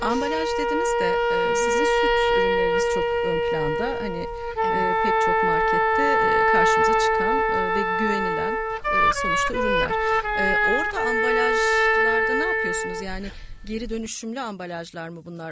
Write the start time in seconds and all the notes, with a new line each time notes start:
0.00 A#4
4.56 A4
8.83 D5
9.14 C#5
9.52 B4
9.88 A4
10.23 G#4
10.95 A4